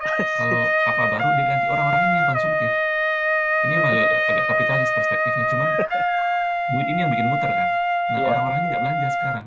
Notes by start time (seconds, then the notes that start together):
0.00 D#5
1.19 F5
2.34 D#5
5.90 F5